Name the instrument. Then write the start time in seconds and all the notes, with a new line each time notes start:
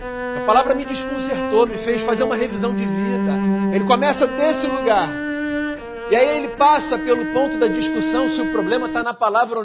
cello
0.00 B3
0.84 C4
1.67 A3
2.47 G3
4.12 C4
4.96 D4
5.77 A#3
6.57 D#4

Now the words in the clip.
A palavra me desconcertou, me fez fazer uma revisão de vida. Ele começa desse lugar. E aí ele passa pelo ponto da discussão se o problema está na palavra ou